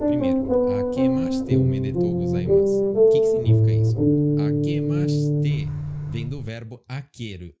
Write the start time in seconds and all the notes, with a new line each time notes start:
0.00 D4
0.19 C4
0.48 B3
0.95 C4
1.49 C3
1.94 F3
2.47 G3
2.94 A3
3.44 A2
3.97 D3